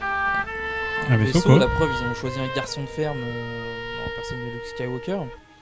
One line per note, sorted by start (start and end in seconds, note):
0.00 0.45 G4
0.45 1.35 A4
1.35 2.23 A#4
2.23 2.67 C5
2.67 5.36 A#4